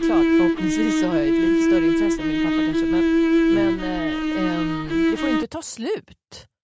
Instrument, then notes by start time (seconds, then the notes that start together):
viola
0.00 E4
0.57 D#4
1.10 E4
2.18 D#4
2.72 E4
3.77 D#4
4.89 E4
5.16 D#4